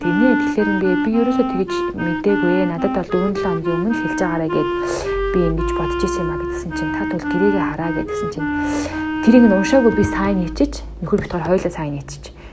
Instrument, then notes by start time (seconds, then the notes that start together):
clarinet
0.01 D4
0.56 D#4
0.82 D4
1.10 C4
1.65 F4
1.95 D#4
2.24 D4
2.74 C4
3.07 G#4
3.33 G4
3.61 F4
3.86 D#4
4.46 F4
5.01 G4
5.54 F4
6.66 D#4
7.19 D4
7.78 D#4
8.05 G#4
8.35 D4
8.88 D#4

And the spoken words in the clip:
Тэгнэ тэгэхээр би би ерөөсөө тэгэж мэдээгүй. Надад бол 4 7 хоногийн өмнө хэлж байгаарэ гэд би ингэж бодож исэн юм а гэдсэн чинь та тэгвэл гэрээгээ хараа гэдсэн чинь тэрийг нь уншаагүй би сайн хийчиж нөхөр битгаар хоёлаа сайн хийчиж.